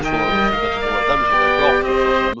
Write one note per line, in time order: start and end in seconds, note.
0.00 0.26 D#3
0.00 1.32 A#4
0.00 0.80 D#5
0.00 0.52 G5
0.30 0.52 G3
0.52 1.30 A#3
0.52 1.29 F5
0.80 1.84 D5
1.31 1.81 B3
1.31 2.34 G4
1.31 1.83 G5
1.81 2.33 C4
1.81 2.34 C5
1.81 2.34 D#5